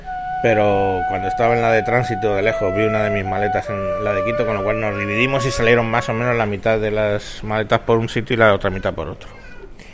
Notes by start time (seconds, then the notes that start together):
0.00 F#5
2.40 E5
3.22 F#5
3.64 D5
4.83 C#5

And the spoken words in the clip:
pero cuando estaba en la de tránsito de lejos vi una de mis maletas en la de Quito, con lo cual nos dividimos y salieron más o menos la mitad de las maletas por un sitio y la otra mitad por otro.